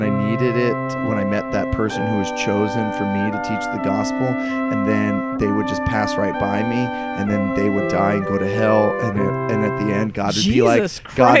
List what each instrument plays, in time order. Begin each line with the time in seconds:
0.00 tuba C3, trombone C4, horn G4, trumpet E5
0.95 tuba C4
1.89 tuba B3, trombone D4, trumpet G5
3.31 trumpet F5
3.77 tuba C4, trumpet E5
4.46 trombone C4
5.39 trombone D4, trumpet D5
6.33 tuba B3, trumpet G5
7.26 tuba C4, trombone C4, trumpet E5
7.74 tuba E3, trombone G4, horn C5
8.19 tuba G3, horn B4, trumpet D5
8.67 trombone F4
9.15 tuba C3, trombone E4, horn G4, trumpet C5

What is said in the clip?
I needed it when I met that person who was chosen for me to teach the gospel and then they would just pass right by me and then they would die and go to hell and it, and at the end God would be like Jesus God